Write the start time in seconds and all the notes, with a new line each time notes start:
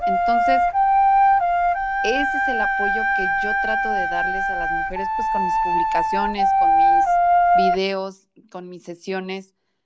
0.00 F5
0.73 G5
1.40 F5
1.74 G5
4.93 A5
6.36 G5
7.05 F5